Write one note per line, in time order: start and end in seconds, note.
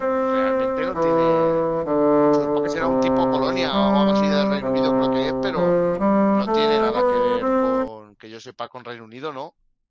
0.00 0.92 C4
0.94 1.85 E3
1.85 2.77 D3
2.79 3.71 C3
3.71 4.60 G3
4.60 5.52 C3
5.55 5.98 F3
5.98 6.44 G3
6.45 6.91 A3
6.93 7.39 B3
7.40 7.86 C4